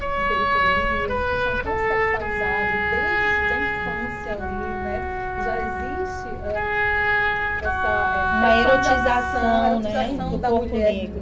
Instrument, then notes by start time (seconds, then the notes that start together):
oboe
0.00 C#5
1.08 B4
1.65 A4
2.20 G#4
4.37 F#4
6.53 G#4
7.64 F#4